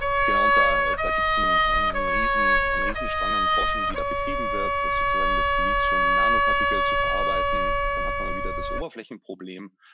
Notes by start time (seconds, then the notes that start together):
0.00 C#5
0.97 D#5
1.93 C#5
2.94 D#5
3.94 C#5